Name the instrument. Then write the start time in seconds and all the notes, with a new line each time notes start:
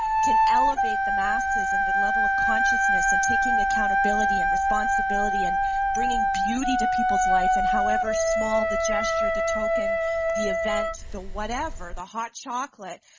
flute
0.00 A5
0.75 G5
6.60 F#5
8.04 E5